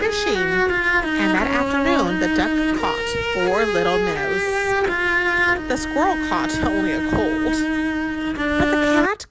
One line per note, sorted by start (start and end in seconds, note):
0.00 0.34 G#4
0.34 0.69 F#4
0.69 1.03 F4
1.03 1.38 D#4
1.38 2.07 C#4
2.07 2.77 D#4
2.77 3.47 A#4
3.47 4.16 G#4
4.16 4.86 G4
4.88 5.56 F4
5.56 8.35 D#4
8.36 9.05 D4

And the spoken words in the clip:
fishing, and that afternoon the duck caught four little minnows. The squirrel caught only a cold, but the cat